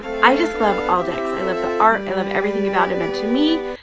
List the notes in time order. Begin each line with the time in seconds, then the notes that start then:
0.00 A3 C4 A4 F5
0.51 B3 D4
0.95 C4 E4 G4 E5
1.40 F4 A4
1.88 G3 G4 B4 D5
2.84 B3